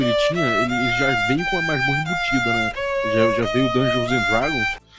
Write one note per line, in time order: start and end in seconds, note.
0.00 0.34 D5
0.35 0.68 E5
0.68 1.37 F5
1.38 2.05 G5
2.05 2.73 F5
2.75 3.42 C#5
3.42 4.08 D#5
4.08 4.41 F5
4.41 4.75 G5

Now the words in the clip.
ele tinha. Ele, ele já veio com a masmorra embutida, né? Ele já, já veio Dungeons and Dragons.